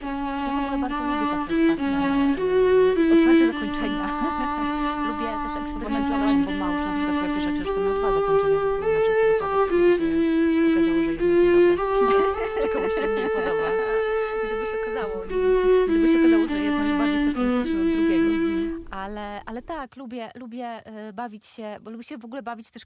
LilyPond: \new Staff \with { instrumentName = "viola" } { \time 4/4 \tempo 4 = 102 cis'4. d'4 e'8 cis'4 | fis'4 e'4 d'2~ | d'2 cis'4 d'4~ | d'4 g'2 a'4 |
g'8 f'8 e'2 f'4 | g'4 a'2.~ | a'2 fis'4 e'4 | d'4. b8 e'2 | }